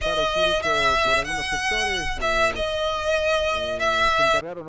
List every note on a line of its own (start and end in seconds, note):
0.01 0.62 D#5
0.62 1.24 E5
1.24 2.19 F#5
2.21 2.53 E5
2.55 3.79 D#5
3.79 4.41 E5